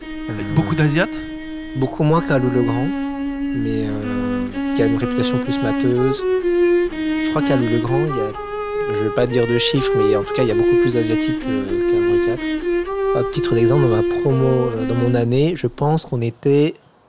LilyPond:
\new Staff \with { instrumentName = "viola" } { \time 4/4 \tempo 4 = 126 dis'1~ | dis'8 cis'2.~ cis'8~ | cis'8 b4 cis'4 b4 cis'8~ | cis'8 gis'8 fis'8 f'4 dis'4 cis'8 |
dis'8 f'8 g'8 gis'2 ais'8~ | ais'8 g'4 gis'8 f'4 dis'4 | c'8 f'4. dis'8 f'8 g'4 | f'2 ais4 c'4 | }